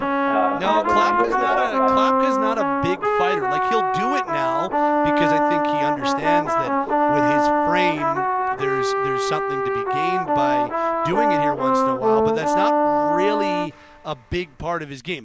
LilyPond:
\new Staff \with { instrumentName = "trombone" } { \time 4/4 \tempo 4 = 140 cis'4. dis'8 f'4 fis'4 | c'2 cis'4 gis'4 | fis'2 e'4 d'4~ | d'2 cis'8 d'8 e'8 cis'8 |
d'2~ d'8 e'8 fis'4 | g'2. fis'4 | d'4 e'4 d'4 c'4 | a4 d'2. | }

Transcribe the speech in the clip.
Uh, No, you know, Klapka's not a Klapka's not a big fighter. Like he'll do it now because I think he understands that with his frame, there's there's something to be gained by doing it here once in a while. But that's not really a big part of his game.